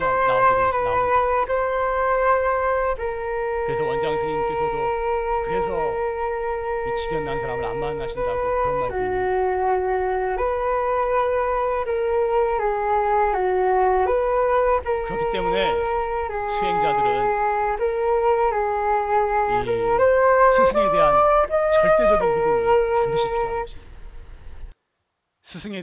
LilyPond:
\new Staff \with { instrumentName = "flute" } { \time 4/4 \tempo 4 = 81 c''4 b'4 c''2 | ais'1~ | ais'2. b'4 | fis'2 b'2 |
ais'4 gis'4 fis'4 b'4 | ais'2 gis'2 | ais'4 gis'4. ais'8 c''4 | d''4 dis''4 ais'2 | }